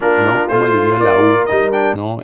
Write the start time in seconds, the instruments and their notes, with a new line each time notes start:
0.00 tuba A#3, trombone D4, horn F4, trumpet A#4
0.48 tuba A3, trombone F4, trumpet C5
0.99 tuba A#3, horn A#4, trumpet D5
1.45 tuba G3, trombone D#4, trumpet D#5
1.72 trombone D4, trumpet G5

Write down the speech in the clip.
¿no? Cómo alineó la U, ¿no?